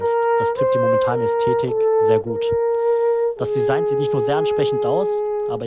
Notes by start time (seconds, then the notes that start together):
0.00 A#4
0.55 C5
1.11 A#4
1.67 A4
2.26 A#4
3.36 G#4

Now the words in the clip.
ist. Das trifft die momentane Ästhetik sehr gut. Das Design sieht nicht nur sehr ansprechend aus, aber